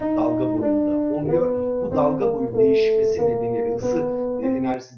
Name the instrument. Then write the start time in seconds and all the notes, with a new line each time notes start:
tuba
0.00 D#4
0.61 D4
1.27 B3
1.91 C4
2.20 A#3
2.54 A3
3.18 A#3
3.81 B3
4.42 C4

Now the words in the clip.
dalga boyunda oluyor. Bu dalga boyu değişmesi nedeniyle ısı e, enerjisi